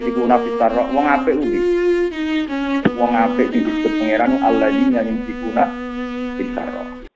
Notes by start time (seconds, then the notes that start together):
0.01 A#3
0.69 C4
1.42 F4
2.11 D#4
2.48 C#4
2.83 B3
3.52 D#4
4.24 C#4
4.91 B3